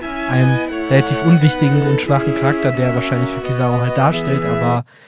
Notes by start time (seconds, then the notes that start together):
0.00 C#4 E4 E5 G#5
0.35 B3 D#5
0.68 A3 C#5 F#5
1.37 B3 D#4 B4
1.71 A4
2.05 C#4 E4 G#4 E5
2.72 A#3 C#4 F#4
3.42 B3 D#5
4.10 E3 G#4 E5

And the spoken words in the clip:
einem relativ unwichtigen und schwachen Charakter, der wahrscheinlich für Kizaru halt darstellt, aber